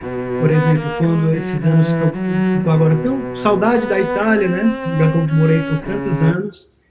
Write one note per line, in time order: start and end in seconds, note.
0.01 0.51 B2
0.51 0.76 B3
0.76 1.02 A#3
1.05 1.32 G#3
1.35 1.61 F#3
1.61 2.13 E3
2.13 2.64 F#3
2.64 3.70 B2
3.70 4.23 B3
4.23 5.28 C4
5.28 5.81 C#4
5.86 6.34 C#3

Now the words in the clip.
Por exemplo, quando esses anos que eu estou agora tão saudade da Itália, né? Já que eu morei por tantos anos,